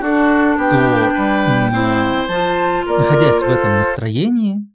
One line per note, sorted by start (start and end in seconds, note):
0.00 0.57 D4
0.00 1.71 D4
0.00 0.57 F#4
0.00 0.60 A4
0.57 1.13 B3
0.57 1.13 G4
0.57 2.27 G5
1.13 1.72 G3
1.13 1.70 B4
1.71 2.27 C4
1.71 2.28 E4
1.71 2.86 C5
2.27 2.84 F3
2.27 3.97 F4
2.27 2.84 A5
2.86 3.43 A#3
2.86 3.41 A#4
2.86 3.40 D5
3.40 3.97 F4
3.40 3.97 A4
3.40 3.96 C5